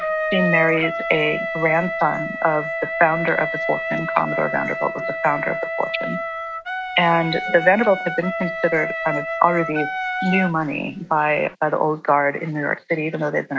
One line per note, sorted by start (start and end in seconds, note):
0.00 0.78 D#5
0.81 6.65 E5
6.65 8.21 F#5
8.21 9.74 E5
9.74 10.52 F#5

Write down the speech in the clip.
she marries a grandson of the founder of the fortune. Commodore Vanderbilt was the founder of the fortune. And the Vanderbilts have been considered kind of already new money by, by the old guard in New York City, even though they've been